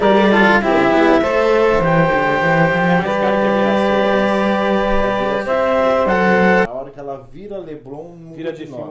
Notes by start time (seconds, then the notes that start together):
0.00 G3 G4 A#4 D5
0.30 F4 A4
0.60 C4 E4 G4 E5
0.90 B3
1.21 A3 A4 C5
1.79 E3 G4 G5
2.13 D3
2.41 E3
2.73 F3
3.03 G3 B4 D5
5.45 C4 C5 E5
6.05 F#3 A4 F#5